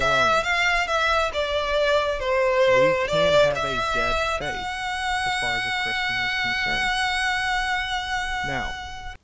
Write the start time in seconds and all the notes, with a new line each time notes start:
0.00 E5
0.43 F5
0.87 E5
1.33 D5
2.19 C5
3.07 D5
3.55 E5
4.40 F#5